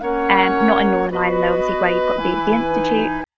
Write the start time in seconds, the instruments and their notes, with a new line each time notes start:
0.00 bassoon A#3, clarinet C#4, oboe C#5, flute F#5
1.08 bassoon B3, clarinet F#4, oboe B4, flute D#5
2.15 bassoon E3, clarinet E4, flute G#5
2.70 clarinet D#4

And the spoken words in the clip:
Um, not in Northern Ireland, though, obviously where you've got the the institute.